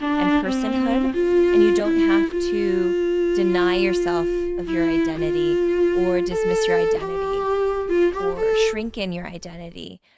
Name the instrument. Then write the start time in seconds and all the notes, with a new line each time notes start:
viola
0.00 D4
0.44 C4
1.13 F4
1.83 E4
2.31 F4
4.67 E4
5.17 F4
6.31 A4
7.00 G4
7.89 F4
8.13 G4
8.37 A4